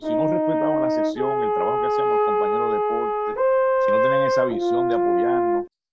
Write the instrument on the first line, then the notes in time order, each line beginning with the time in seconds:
horn
0.02 D#4
1.15 G#4
3.36 C5
4.51 F4